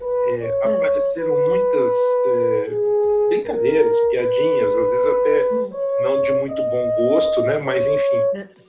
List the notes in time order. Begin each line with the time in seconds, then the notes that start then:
0.00 B4
0.40 C#5
1.16 B4
2.67 G#4
3.45 A#4
4.17 B4
5.71 C#5
6.48 D#5
7.63 C#5